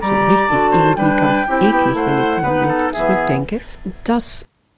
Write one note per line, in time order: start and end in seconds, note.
0.00 0.48 G3
0.00 0.50 G4
0.00 0.71 D5
0.00 0.48 A#5
0.48 0.96 D3
0.48 0.96 F#4
0.48 0.95 A5
0.71 0.95 C5
0.95 1.44 G3
0.95 1.45 D4
0.95 1.46 B4
0.95 1.92 G5
1.47 1.70 C4
1.47 2.44 E4
1.47 1.95 G4
1.70 1.92 B3
1.92 2.41 A3
1.92 2.42 C5
1.92 2.91 F#5
2.42 2.91 B3
2.42 2.93 D#4
2.42 2.66 B4
2.68 2.92 A4
2.91 3.45 E3
2.91 3.43 B3
2.91 3.41 G#4
2.91 3.40 E5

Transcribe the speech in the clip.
so richtig irgendwie ganz eklig, wenn ich daran jetzt zurückdenke. Das